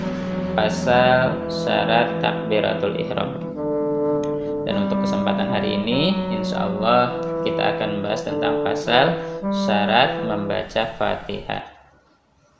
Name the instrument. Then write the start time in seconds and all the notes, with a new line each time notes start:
bassoon
0.00 F#3
1.18 E3
3.53 D3
4.68 G3
5.89 F#3
7.05 E3
8.25 D3
8.82 E3
9.41 G3
9.99 E3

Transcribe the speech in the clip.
pasal syarat takbiratul ihram. Dan untuk kesempatan hari ini insya Allah kita akan membahas tentang pasal syarat membaca Fatihah.